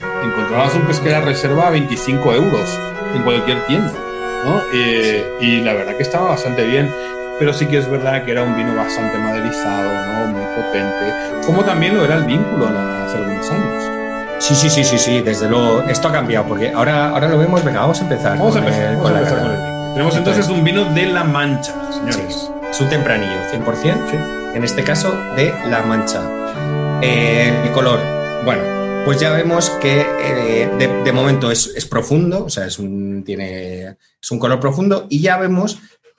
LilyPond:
<<
  \new Staff \with { instrumentName = "violin" } { \time 4/4 \tempo 4 = 61 cis''2 dis''4 e''4 | fis''4 dis''2.~ | dis''8 e''4 fis''4 g''4 fis''8~ | fis''8 e''2 d''4 e''8~ |
e''8 fis''2.~ fis''8~ | fis''2. g''4 | fis''4 e''2 d''4~ | d''2 c''4 b'4 | }
  \new Staff \with { instrumentName = "trumpet" } { \time 4/4 ais'8 b'8 cis''4 b'2 | cis''4 b'2.~ | b'8 a'2 b'4 fis'8~ | fis'8 b'4 a'4. g'8 a'8~ |
a'1~ | a'2. b'4 | fis'4 b'4 a'8 e'8 fis'4~ | fis'4 g'4 a'4 g'4 | }
  \new Staff \with { instrumentName = "horn" } { \time 4/4 fis'2. gis'4 | fis'1~ | fis'8 e'4 d'2~ d'8~ | d'4. cis'4 d'4 e'8~ |
e'8 d'2.~ d'8~ | d'1~ | d'2 cis'4 a4~ | a4 b4 d'2 | }
  \new Staff \with { instrumentName = "double bass" } { \time 4/4 fis8 gis8 ais8 fis8 b8 f8 g8 gis8 | ais4 b2.~ | b8 cis'4 d'4 b4 a8~ | a8 g4 a4 b4 cis'8~ |
cis'8 d'2 d4.~ | d4 d'4 cis'4 b4 | a4 g4 a4 d4~ | d4 g4 fis4 g4 | }
>>